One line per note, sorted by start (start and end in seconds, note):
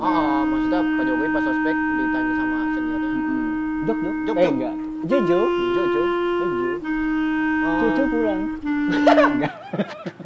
0.00 5.07 D#4
5.08 6.81 F4
6.81 8.57 D#4
8.62 9.49 D4